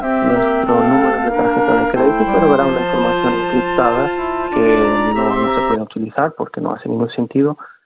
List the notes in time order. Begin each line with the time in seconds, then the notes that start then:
0.00 C4 G4 E5
0.34 A#3
0.66 A3 A4 F5
1.28 A#3 D4 A#4
1.92 A3 E4 C5 G5
2.26 G3
2.56 F3 F4 A5
3.87 F4
4.17 E4
4.51 D4 D5
4.82 A#5
5.12 C4 G4 E5
5.28 C6
5.45 A#5